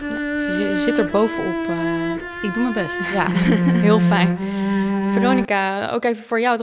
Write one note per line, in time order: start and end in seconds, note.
0.00 1.09 D4
1.09 2.18 E4
2.20 3.28 F4
3.28 4.36 F3
4.36 5.45 G3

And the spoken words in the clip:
Ja, dus je zit er bovenop. Uh... Ik doe mijn best, ja. Heel fijn. Veronica, ook even voor jou.